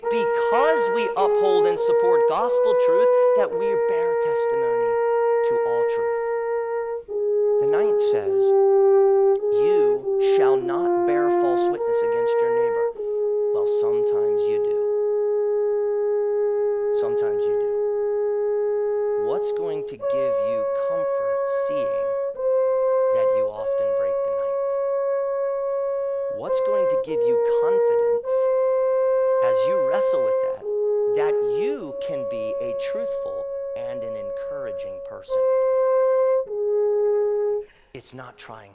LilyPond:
\new Staff \with { instrumentName = "horn" } { \time 4/4 \tempo 4 = 51 ais'4 gis'8 ais'8 b'4 ais'4~ | ais'2 gis'4 g'4 | gis'8 g'8 f'4 ais'4 gis'4~ | gis'1~ |
gis'4 cis''2 c''4 | cis''2~ cis''8 c''8 ais'4 | c''2 gis'4 cis''4~ | cis''2 c''4 gis'4 | }